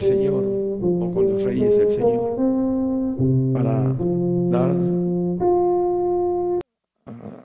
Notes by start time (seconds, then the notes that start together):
0.00 G3
0.81 F3
1.14 G3
1.58 G#3
2.00 A#3
2.36 C4
3.18 C3
3.99 F3
5.40 F4